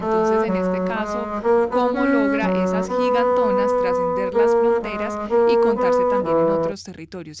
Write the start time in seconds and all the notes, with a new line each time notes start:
0.00 A3
0.47 F#3
0.94 G#3
1.43 A#3
1.70 B3
1.93 C#4
2.41 F#3
2.87 B3
4.33 A#3
4.81 G#3
5.29 A#3
5.75 B3
6.22 E3